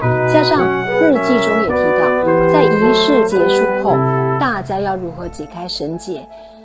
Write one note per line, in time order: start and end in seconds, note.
0.00 0.56 B2
0.00 0.56 D#4
0.00 0.84 F#4
0.00 0.56 B4
0.56 1.67 F#3
0.56 0.85 C#4
0.56 1.14 F#5
0.84 1.11 B3
0.84 1.11 G#4
1.11 1.67 C#4
1.11 1.66 A#4
1.11 1.69 E5
1.67 2.22 B3
1.67 2.79 B3
1.67 2.22 F#4
1.67 2.24 D5
2.22 2.77 E3
2.22 2.77 G4
2.22 3.30 C5
2.77 3.34 F#3
2.77 3.34 A3
2.77 3.33 A4
3.30 3.89 G3
3.30 3.86 B3
3.30 4.44 G4
3.30 3.86 B4
3.86 4.45 C3
3.86 4.42 E4
3.86 4.47 A4